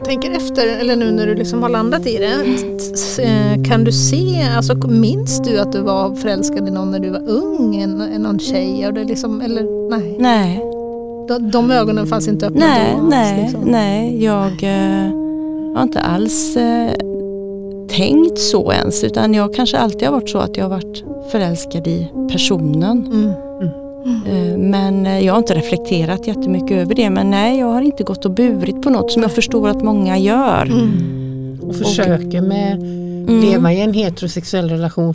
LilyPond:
\new Staff \with { instrumentName = "tuba" } { \time 4/4 \tempo 4 = 57 c'4 f4 g4 c4~ | c4 c'4 d'4 dis'4 | c'4 gis4 ais4 dis4~ | dis2 dis'2 |
g4 gis2. | cis'4 c'4 cis'4 gis4 | ais4 c'4 cis'4 c'8 ais8 | c'4 c4 f2 | }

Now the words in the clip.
tänker efter, eller nu när du liksom har landat i det, eh, kan du se, alltså minns du att du var förälskad i någon när du var ung, en, en någon tjej? Det liksom, eller nej, nej, de, de ögonen fanns inte öppna nej, då? nej, liksom. nej, jag eh, har inte alls eh, tänkt så ens utan jag kanske alltid har varit så att jag har varit förälskad i personen. Mm. Eh, Men eh, jag har inte reflekterat jättemycket över det. Men nej, jag har inte gått och burit på något som jag förstår att många gör. Mm. Och försöker med Mm. leva i en heterosexuell relation